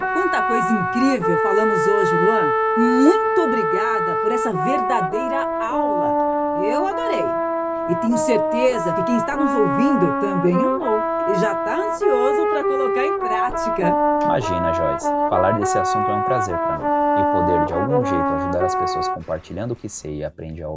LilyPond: \new Staff \with { instrumentName = "trombone" } { \time 4/4 \tempo 4 = 100 fis'2 a'2~ | a'2.~ a'8 fis'8~ | fis'8 e'4 d'2 e'8~ | e'4. dis'4 e'4 cis'8~ |
cis'4. c'8 e'2 | gis'4 g'4 fis'8 e'8 d'4 | e'4 d'8 e'8 fis'4. e'8 | d'4. cis'16 b16 cis'4 fis'4 | }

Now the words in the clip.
Quanta coisa incrível falamos hoje, Luan! Muito obrigada por essa verdadeira aula! Eu adorei! E tenho certeza que quem está nos ouvindo também amou e já está ansioso para colocar em prática. Imagina, Joyce. Falar desse assunto é um prazer para mim. E poder de algum jeito ajudar as pessoas compartilhando o que sei e aprendi ao